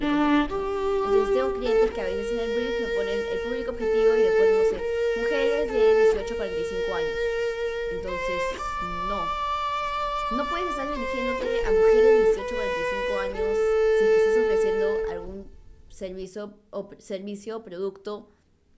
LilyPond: \new Staff \with { instrumentName = "viola" } { \time 4/4 \tempo 4 = 126 d'4 g'2~ g'8 a'8 | ais'1 | a'2 ais'2 | a'4 ais'2.~ |
ais'4 c''4 d''2~ | d''2. c''4 | ais'8 a'4. b'2 | a'1 | }